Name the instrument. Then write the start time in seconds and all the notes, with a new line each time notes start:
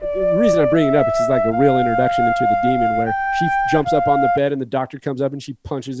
flute
0.00 D5
0.74 E5
1.51 F5
3.04 G5
3.84 F5